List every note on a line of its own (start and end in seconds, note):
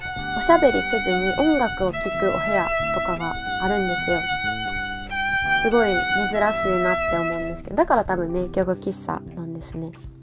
0.00 1.89 F#5
1.93 3.19 E5
3.19 5.08 F#5
5.10 5.71 G5
5.71 6.34 F#5
6.34 7.60 E5